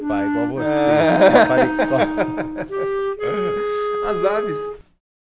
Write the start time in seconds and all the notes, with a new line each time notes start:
0.00 D4
0.53 D#4
2.69 G4
3.16 G#4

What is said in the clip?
pai, igual você. É. As aves.